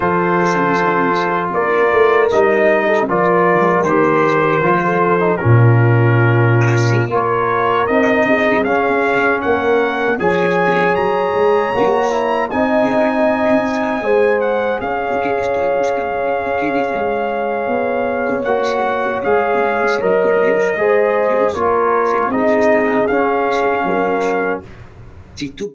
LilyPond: <<
  \new Staff \with { instrumentName = "trumpet" } { \time 4/4 \tempo 4 = 78 c''2 d''4 dis''4 | d''4 c''2 ais'4~ | ais'4~ ais'16 cis''4 dis''4 f''8.~ | f''16 fis''4 gis''4 ais''4.~ ais''16~ |
ais''16 gis''2~ gis''8 fis''8 f''8.~ | f''1 | fis''4 f''4 dis''2 | cis''4 dis''4 f''2 | }
  \new Staff \with { instrumentName = "horn" } { \time 4/4 a'2 ais'4.~ ais'16 a'16 | ais'2~ ais'16 a'8. f'4~ | f'4~ f'16 ais'4. gis'4~ gis'16~ | gis'16 ais'4 cis''2~ cis''8.~ |
cis''16 dis''2 c''4 cis''8.~ | cis''1~ | cis''2. c''4 | ais'4 gis'2 ais'4 | }
  \new Staff \with { instrumentName = "trombone" } { \time 4/4 f'2. dis'4 | f'4 g'4 f'8. dis'16 cis'4~ | cis'4~ cis'16 f'4 dis'4 cis'8.~ | cis'4~ cis'16 gis'2 fis'8 e'16~ |
e'16 dis'2 gis'4.~ gis'16~ | gis'1 | fis'4 gis'4 ais'4 gis'4 | f'4 dis'4 cis'2 | }
  \new Staff \with { instrumentName = "tuba" } { \time 4/4 f2 ais8 a8 g4 | f4 dis4 f4 ais,4~ | ais,4~ ais,16 ais4 c'4 cis'8.~ | cis'16 ais4 f4 fis8 gis8 ais8.~ |
ais16 c'2 gis4 cis'8.~ | cis'2 gis4 b4 | ais4 gis4 fis4 gis4 | ais4 c'4 cis'4 fis4 | }
>>